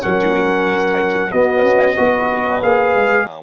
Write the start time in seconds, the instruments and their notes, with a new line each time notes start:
0.00 tuba F#3, trombone C#4, horn A#4, trumpet F#5
1.31 tuba B3, trombone B3, horn F#4, trumpet D#5
1.62 tuba C#4
1.96 tuba B3, trombone F#4, horn B4
2.62 tuba A#3, trombone G#4, trumpet F5
2.95 tuba G#3